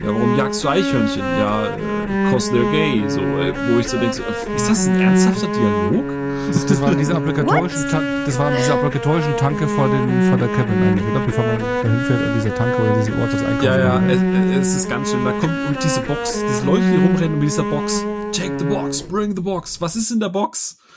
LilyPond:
\new Staff \with { instrumentName = "cello" } { \time 4/4 \tempo 4 = 101 gis4 cis'4 c'8 ais8 gis8 g8 | gis4 cis4 cis'8 c'8 ais8 gis8 | fis4 gis4 cis2~ | cis4 cis'4 b4 ais4 |
gis4 fis8 gis8 fis8 gis8 a8 b8 | cis'4 b4 cis'4 fis4~ | fis4 gis4 cis'8 c'8 ais8 gis8 | fis4 gis2 cis4 | }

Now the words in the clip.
Ja, warum jagst du Eichhörnchen? Ja, äh, cause they're gay. So, äh, wo ich so denke, so, äh, ist das ein ernsthafter Dialog? Das, das waren diese obligatorischen, das waren diese obligatorischen Tanke vor den, vor der Cabin eigentlich, oder? Bevor man dahin fährt an dieser Tanke oder diesen Ort, wo sie einkaufen. Ja, ja, gell? es, es ist ganz schön. Da kommt, und diese Box, diese Leute, die rumrennen mit dieser Box. Take the box, bring the box. Was ist in der Box?